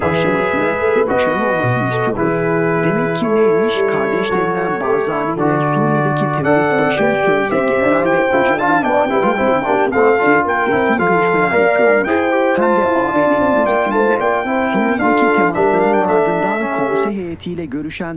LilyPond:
<<
  \new Staff \with { instrumentName = "trumpet" } { \time 4/4 \tempo 4 = 112 e''2 dis''2 | b'2 cis''2~ | cis''2 d''2 | fis''4 g''4 e''4 g''4 |
a''8 g''2 f''4 g''8~ | g''8 f''2 g''4 a''8~ | a''4. g''8 a''8 g''4. | f''4 e''8 f''16 g''16 e''2 | }
  \new Staff \with { instrumentName = "horn" } { \time 4/4 b'2.~ b'8 a'8 | gis'2 a'2~ | a'1 | d''2 c''2 |
f''8 d''8 b'8 c''8 g'8 a'4 ais'8~ | ais'8 a'4 d''4 c''4.~ | c''8 d''4. c''8 d''8 c''8 ais'8 | a'4 ais'4 a'4. g'8 | }
  \new Staff \with { instrumentName = "trombone" } { \time 4/4 gis'2 fis'2 | e'1 | fis'4 g'8 e'8 fis'2 | a'4 g'2~ g'8 e'8 |
f'8 d'8 e'16 f'16 e'8 d'8 c'8 f'4 | e'8 f'4 ais'4 gis'8 g'8 f'8~ | f'2. e'4 | f'4 d'2 cis'4 | }
  \new Staff \with { instrumentName = "tuba" } { \time 4/4 e8 fis8 gis8 a8 b4 b,4 | e2 a4 g4 | fis4 a4 d2 | d'8 c'8 b8 g8 c'8 d'8 e'8 f'8 |
d'8 b8 g8 c'8 ais8 a8 d'8 ais8 | c'8 f4 ais4 e'4 f'8 | e'8 d'8 c'8 ais8 a8 ais8 c'4 | d'4 g4 a2 | }
>>